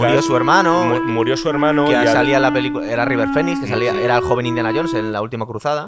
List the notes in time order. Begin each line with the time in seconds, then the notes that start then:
0.00 E4
1.45 D4
2.94 C#4
3.67 F#4
4.40 E4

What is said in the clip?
Murió su hermano, Mu- murió su hermano. que y salía la película, era River Phoenix, que salía, Ujú. era el joven Indiana Jones en la última cruzada.